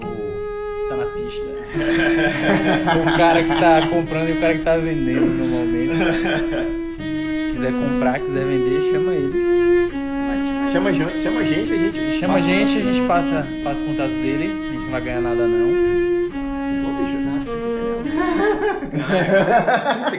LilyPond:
\new Staff \with { instrumentName = "viola" } { \time 4/4 \tempo 4 = 103 gis'2. e'4 | dis'4 e'2 dis'4 | e'1 | dis'4 b4 fis'2 |
f'4 cis'2 dis'4 | e'8 dis'8 cis'4 b8 cis'8 dis'4~ | dis'2 f'2 | cis'2 ais4 dis'4 | }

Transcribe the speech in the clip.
o. Tá na pista. o cara que tá comprando e o cara que tá vendendo no momento. Quiser comprar, quiser vender, chama ele. Chama aí, chama aí. Chama, a gente, chama a gente, a gente. Chama a gente, a gente passa, passa o contato dele. A gente não vai ganhar nada, não. Pô, bicho, eu tava pensando que eu tinha ganhado. Sempre